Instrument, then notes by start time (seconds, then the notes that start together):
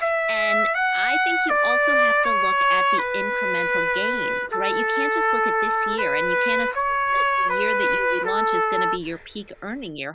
trumpet
0.00 E5
0.74 F#5
1.49 D5
2.24 C#5
2.98 B4
4.51 A4
5.97 B4
6.74 C#5
7.49 B4
8.25 A4